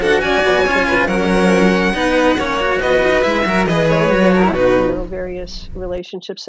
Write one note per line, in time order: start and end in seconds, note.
0.00 0.21 D4
0.00 0.65 F#4
0.00 0.22 A4
0.00 0.20 F#5
0.20 0.43 C#4
0.20 0.64 D5
0.20 1.06 G#5
0.44 0.66 B3
0.64 1.07 C#4
0.64 1.09 F4
0.64 0.86 C#5
0.87 1.07 B4
1.06 1.93 F#3
1.06 1.93 C#4
1.06 1.93 A#4
1.06 2.79 F#5
1.93 2.36 B3
1.93 2.36 D#4
1.93 2.38 B4
2.36 2.79 A#3
2.36 2.59 C#4
2.36 2.81 C#5
2.59 3.22 F#4
2.80 3.02 B3
2.80 3.46 B4
2.80 3.22 D#5
3.02 3.24 D#4
3.22 3.45 G#3
3.22 3.43 E4
3.22 3.65 E5
3.45 3.66 F#3
3.45 3.67 F#4
3.45 3.68 A#4
3.66 4.09 E3
3.66 4.10 G#4
3.66 4.33 B4
3.66 3.88 D#5
3.89 4.53 C#5
4.09 4.50 F#3
4.09 4.42 F#4
4.34 4.52 A#4
4.44 4.93 B2
4.44 4.55 E4
4.52 4.98 D#4
4.52 4.95 F#4
4.52 4.97 B4